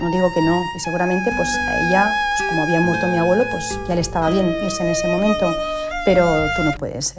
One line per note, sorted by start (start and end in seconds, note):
0.00 0.84 A#5
0.84 4.22 G#5
4.22 5.90 D#5
5.90 6.75 F5